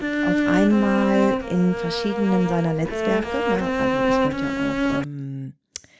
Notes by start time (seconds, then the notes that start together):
0.00 D4
0.70 C4
1.40 A#3
2.90 A3
3.23 A#3
3.59 C4
4.31 C#4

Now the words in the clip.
auf einmal in verschiedenen seiner Netzwerke, ne, also es gehört ja auch ähm,